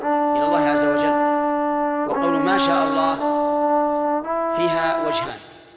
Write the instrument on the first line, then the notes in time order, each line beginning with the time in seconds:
trombone
0.00 D4
2.14 C#4
3.18 D4
4.23 E4